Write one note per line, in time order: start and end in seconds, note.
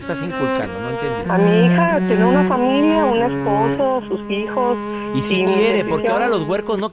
0.00 0.30 C#4
0.30 0.62 C4
0.65 1.24 A#3
1.24 1.87 F3
1.90 2.51 F#3
2.51 3.15 G#3
3.16 3.78 C#3
3.78 6.78 G#3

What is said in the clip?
estás inculcando? No entendí. A mi hija, tener una familia, un esposo, sus hijos. Y si quiere, porque ahora los huercos no